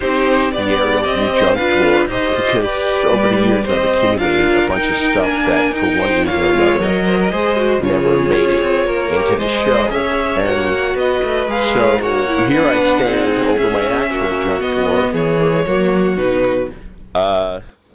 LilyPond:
<<
  \new Staff \with { instrumentName = "violin" } { \time 4/4 \tempo 4 = 115 c''4 d''4 dis''4 f''4 | dis''4 d''2 dis''4 | f''4 g''4 gis''4 g''4 | f''4 dis''2 cis''4~ |
cis''2 dis''4 e''4 | fis''4 dis''4 f''4 fis''4~ | fis''2 e''2 | dis''4 cis''2 b'4 | }
  \new Staff \with { instrumentName = "violin" } { \time 4/4 g'4 d''4. c''8 b'4 | c''4 b'2 c''4 | ais'2.~ ais'8 c''8 | cis''4. c''16 ais'16 c''4 gis'4~ |
gis'4 ais'4 c''4 cis''4~ | cis''4 b'2 cis''4 | b'4 gis'2 fis'4~ | fis'4 gis'4 fis'2 | }
  \new Staff \with { instrumentName = "viola" } { \time 4/4 dis'4 g'2 f'4 | g'1 | f'4 dis'4 d'4 dis'4 | f'4 ais'4 gis'8 fis'8 f'4~ |
f'4. g'8 gis'2 | fis'2 gis'4 fis'8 e'8 | d'4 dis'4 cis'2 | b4. ais16 gis16 ais4 dis'4 | }
  \new Staff \with { instrumentName = "cello" } { \time 4/4 c'4 b4 c'4 d'4 | dis'8 f'8 g'4 g4 c'4 | d'4 dis'4 ais4 dis'4 | ais8 gis8 fis4 gis4 cis4 |
cis'8 c'8 ais4 gis4 cis'4 | ais4 b8 a8 gis4 ais4 | b4 c'4 cis'4 ais4 | b4 e4 fis4 b,4 | }
>>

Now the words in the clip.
the aerial view junk drawer, because over the years I've accumulated a bunch of stuff that, for one reason or another, never made it into the show. And so here I stand over my actual junk drawer, uh,